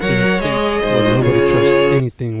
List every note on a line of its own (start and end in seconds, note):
0.00 0.39 F#3
0.00 0.41 A#4
0.00 0.81 C#5
0.00 0.40 F#5
0.39 0.80 G#3
0.39 1.01 G#4
0.39 1.21 D#5
0.81 1.20 G#2
0.81 1.22 C5
1.04 1.18 F#4
1.18 2.00 C#3
1.18 1.99 F4
1.18 2.00 G#4
1.18 2.00 C#5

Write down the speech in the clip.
to this state where nobody trusts anything,